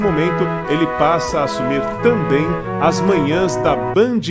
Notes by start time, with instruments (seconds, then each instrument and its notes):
0.00 cello E3, trombone G#4, flute B4 E5
0.63 cello B3, trombone F#4, flute D#5
1.31 cello G#3, trombone E4, flute E5
1.98 cello E3, trombone G#4, flute C#5
2.63 cello F#3, trombone F#4, flute A#4
2.96 trombone E4
3.28 cello B2, trombone D#4, flute F#4 B4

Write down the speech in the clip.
momento ele passa a assumir também as manhãs da Band